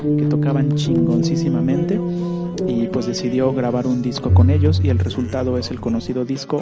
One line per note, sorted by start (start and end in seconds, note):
0.00 0.85 D3
0.85 1.69 E3
1.69 2.54 F3
2.57 3.40 F#3
3.40 4.24 C#3
4.26 5.11 F#2